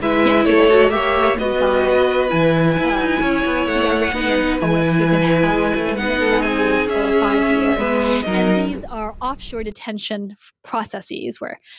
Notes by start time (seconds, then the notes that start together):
0.00 G#3 E4 B4 E5
0.44 A3 A4 C#5
0.69 F#4
0.89 A#3 G4 E5
0.95 C#5
1.38 B3 F#4 B4 D#5
2.28 E3 E4 G#5
2.78 E4
2.98 D#4
3.21 C#4 C#5
3.45 B3
3.66 A3 F#5
4.13 B3 D#4 B4
4.59 E3 E4 G#5
5.50 G#3
5.75 A3
5.96 B3 D#4 F#5
6.19 A4
6.41 C4 G#4 G#5
6.86 C#4 E5
7.76 G#3 B3 B4
8.21 F#3 D#4 A#4 D#5